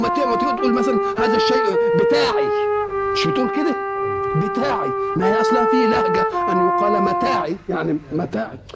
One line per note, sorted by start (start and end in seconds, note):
0.00 0.58 F4
0.58 1.15 G4
1.16 1.72 A4
1.72 2.30 A#4
2.30 2.87 G#4
2.88 5.19 G4
5.20 6.31 A4
6.31 7.47 F4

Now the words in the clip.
تيجي تقول مثلا هذا الشيء بتاعي. مش بتقول كده؟ بتاعي. ما هي أصلها فيه لهجة أن يقال متاعي يعني متاعي.